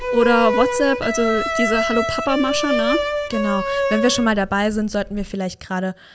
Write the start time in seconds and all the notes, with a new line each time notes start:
0.00 B4
1.01 E5
2.28 D5
3.31 C#5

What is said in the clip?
oder WhatsApp, also diese Hallo Papa Masche, ne? Genau. Wenn wir schon mal dabei sind, sollten wir vielleicht gerade